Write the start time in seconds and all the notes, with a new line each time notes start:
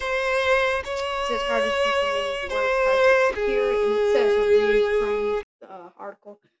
0.00 C5
0.84 C#5
2.48 C5
3.34 G#4